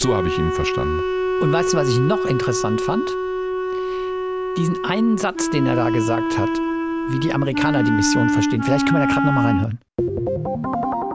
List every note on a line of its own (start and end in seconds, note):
0.01 5.34 F#4
5.34 7.49 E4
7.51 8.57 D4
8.57 9.64 C#4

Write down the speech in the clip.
So habe ich ihn verstanden. Und weißt du, was ich noch interessant fand? Diesen einen Satz, den er da gesagt hat, wie die Amerikaner die Mission verstehen. Vielleicht können wir da gerade noch mal reinhören.